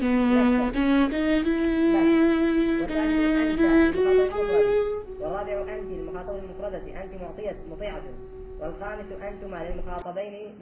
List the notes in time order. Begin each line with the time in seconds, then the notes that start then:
0.00 B3
0.74 C#4
1.11 D#4
1.44 E4
2.88 D#4
3.57 E4
3.93 F#4
4.31 G#4
5.02 F#4